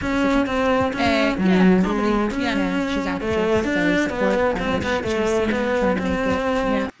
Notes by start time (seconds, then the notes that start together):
0.01 C#4
0.46 C4
0.93 C#4
1.38 F#3
1.85 G#3
2.30 C#4
3.20 A3
3.63 D4
4.09 B3
4.59 C4
4.82 B3
5.03 A3
5.51 B3
5.98 C4